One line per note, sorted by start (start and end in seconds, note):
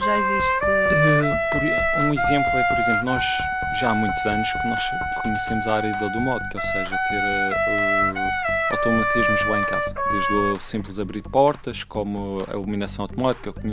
0.00 0.60 C5
0.60 1.21 D5
1.21 2.13 E5
2.16 3.05 F5
3.05 6.56 F#5
6.56 6.87 E5
6.91 7.50 F#5
7.50 8.12 E5
8.15 8.44 F#5
8.44 8.71 E5
8.71 9.93 D5
9.96 10.57 C#5